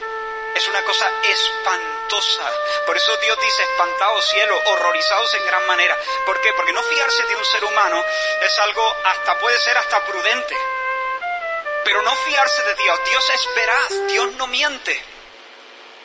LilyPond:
\new Staff \with { instrumentName = "trumpet" } { \time 4/4 \tempo 4 = 134 a'1~ | a'4. d''2 c''8~ | c''4 d''8 dis''2 d''8~ | d''4. c''4. ais'4~ |
ais'8 c''8 d''8 dis''2 d''8~ | d''2.~ d''8 c''8~ | c''4 f''8 e''8 d''8 b'8 c''8 d''8~ | d''8 c''4. b'4 g'4 | }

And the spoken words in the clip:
es una cosa espantosa. Por eso Dios dice, espantados cielo, horrorizados en gran manera. ¿Por qué? Porque no fiarse de un ser humano es algo hasta puede ser hasta prudente. Pero no fiarse de Dios. Dios es veraz, Dios no miente.